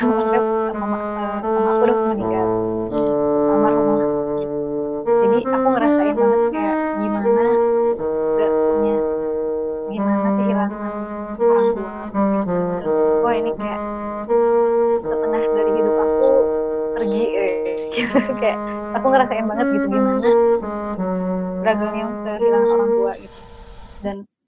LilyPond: \new Staff \with { instrumentName = "bassoon" } { \time 4/4 \tempo 4 = 83 a4 gis4 a4 a,4 | d2. ais8 c'8 | d'8 ais8 dis'4 ais4 dis4~ | dis4.~ dis16 g4 gis4 ais16~ |
ais16 gis8 g8 f8 dis4 gis4 ais16~ | ais8. dis2.~ dis16~ | dis4 gis2 cis'8 c'8 | ais8 gis8 fis4 gis4 ais4 | }